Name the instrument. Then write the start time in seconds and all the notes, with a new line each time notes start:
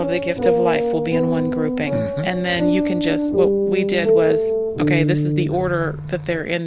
tuba
0.00 C#4
0.38 A#3
1.11 B3
1.84 C#4
2.58 D4
3.32 G3
4.02 A3
4.76 D3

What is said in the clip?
of the gift of life will be in one grouping, mm-hmm. and then you can just what we did was okay, this is the order that they're in